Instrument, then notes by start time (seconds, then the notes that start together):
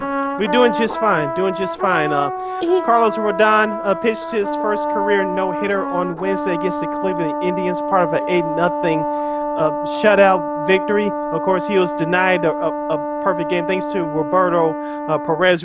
trombone
0.00 C#4
0.44 D4
0.93 E4
1.78 F#4
2.66 E4
4.41 D4
5.72 C#4
6.20 D4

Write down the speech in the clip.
We're doing just fine. Doing just fine. Uh, Carlos Rodon uh, pitched his first career no hitter on Wednesday against the Cleveland Indians, part of an eight nothing a shutout victory. Of course, he was denied a, a, a perfect game thanks to Roberto uh, Perez.